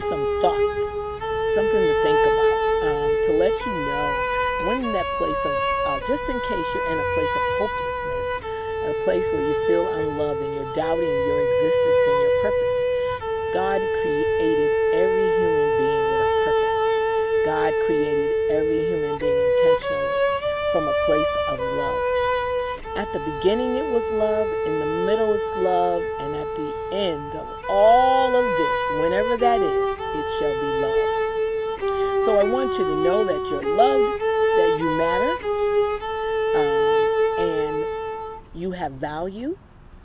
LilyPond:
\new Staff \with { instrumentName = "violin" } { \time 4/4 \tempo 4 = 50 gis'4 a'2 b'4 | cis''4 b'2 a'4~ | a'4 b'2 a'4~ | a'1 |
b'8 cis''8 d''4 b'4 a'4~ | a'2. b'4~ | b'8 g'8 a'4. g'8 fis'4 | gis'8 a'8 b'8 gis'8 a'2 | }